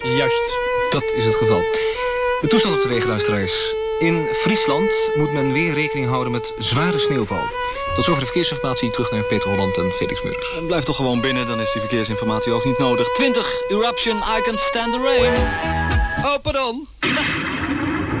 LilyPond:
\new Staff \with { instrumentName = "violin" } { \time 4/4 \tempo 4 = 124 ais'4 b'4 a'2 | b'4 a'8 g'8 fis'8 gis'8 a'4~ | a'1~ | a'2 gis'4 ais'8 b'8 |
cis''4 b'2.~ | b'2. cis''4~ | cis''4 b'2.~ | b'4 ais'8 b'8 cis''8 ais'8 b'4 | }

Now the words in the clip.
Juist. Dat is het geval. De toestand op de wegen, luisteraars. In Friesland moet men weer rekening houden met zware sneeuwval. Tot zover de verkeersinformatie. Terug naar Peter Holland en Felix. En blijf toch gewoon binnen, dan is die verkeersinformatie ook niet nodig. 20 Eruption, I Can Stand the Rain. Oh, pardon.